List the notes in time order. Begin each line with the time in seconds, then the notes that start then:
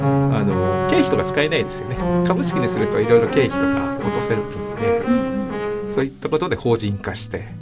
0.00 C#3
0.50 F#3
2.00 F3
2.50 F#3
2.76 G#3
3.01 A#3
3.28 C4
3.50 C#4
4.02 G#3
4.77 A#3
5.02 C4
5.50 G#3